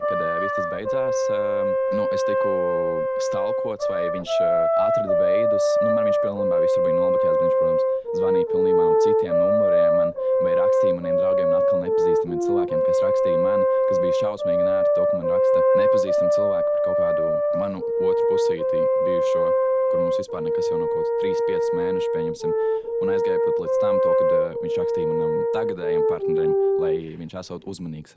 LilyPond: \new Staff \with { instrumentName = "horn" } { \time 4/4 \tempo 4 = 71 d''4 c''2.~ | c''8 d''8 e''4 d''4. c''8~ | c''4. ais'8 a'4 d''4 | c''4 cis''4 a'8 f'8 c''4~ |
c''4 d''4 c''4 d''4~ | d''4 ais'4 c''2 | ais'2~ ais'8 a'8 ais'4 | c''4 ais'4. a'8 g'4 | }